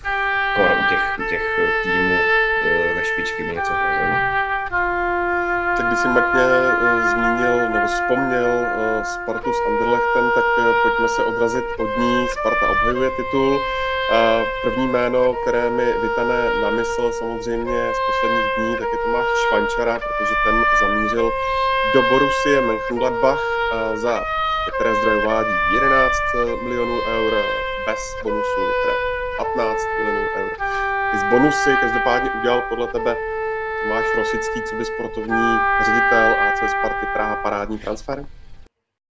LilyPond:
\new Staff \with { instrumentName = "oboe" } { \time 4/4 \tempo 4 = 51 g'4 a'2 g'4 | f'1 | ais'2 c''8 d''8 c''4~ | c''4 ais'2 c''4 |
ais'4 d''4 c''4. ais'8~ | ais'8 dis''8 c''8 d''4 c''4. | b'4 a'4 g'2 | a'2 g'2 | }